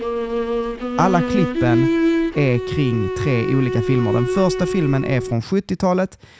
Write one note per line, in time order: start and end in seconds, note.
0.00 0.76 A#3
0.79 1.55 B3
1.55 2.31 E4
2.33 5.32 F#4